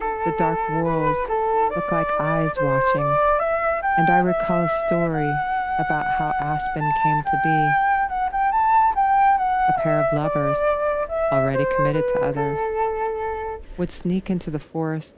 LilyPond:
\new Staff \with { instrumentName = "flute" } { \time 4/4 \tempo 4 = 141 a'2 b'4 a'4 | d''2 c''4 d''4 | e''4 g''4 e''2 | fis''1 |
a''4 g''2 fis''8 g''8 | a''4 g''4 fis''4 e''4 | d''2 e''4 c''4 | b'4 a'2. | }